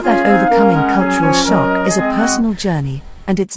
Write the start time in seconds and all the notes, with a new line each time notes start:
0.00 C#4 F4 G#4 F5
0.26 C4 D#4
0.49 A#3 C#4 A#4
0.72 G#3 F#5
0.96 F#3 G#4 G#5
1.21 F3 C#5
1.44 F#3 A#4 D#5
1.89 C4 G#4
1.95 G#3
2.17 F#4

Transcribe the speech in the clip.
that overcoming cultural shock is a personal journey, and it's